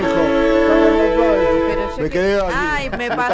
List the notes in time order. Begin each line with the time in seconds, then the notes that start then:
0.00 C#4 E4 A4 C#5
0.51 D4
0.97 E4 B4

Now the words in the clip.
dijo. Pa, pa, pa, dijo. Pero yo me que- quedé. Ay, me cayó